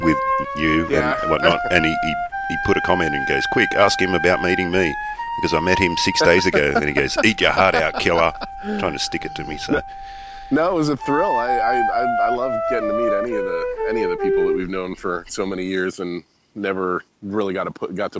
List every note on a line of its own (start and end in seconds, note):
0.00 0.44 C5
0.44 0.90 C#5
0.92 1.37 D#5
1.37 2.28 F5
2.31 4.69 G5
4.69 5.15 G#5
5.16 6.52 A#5
6.52 10.99 G5
10.99 11.45 A5
11.46 11.91 G5
11.91 12.37 F5
12.38 12.81 E5
12.81 13.27 D5
13.29 13.75 B4
13.76 14.18 A4
14.18 14.63 G4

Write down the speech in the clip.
with you Yeah. and whatnot, and he, he he put a comment and goes, "Quick, ask him about meeting me." Because I met him six days ago, and he goes, "Eat your heart out, killer!" Trying to stick it to me. So, no, it was a thrill. I, I, I, I love getting to meet any of the any of the people that we've known for so many years and never really got to put got to